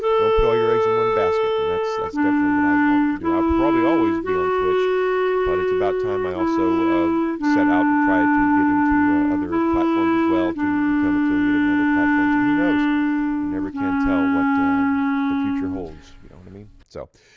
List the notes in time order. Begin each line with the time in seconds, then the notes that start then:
0.00 A4
2.12 D4
3.21 E4
4.22 F#4
6.34 E4
7.38 D4
9.48 E4
10.54 D4
13.72 C#4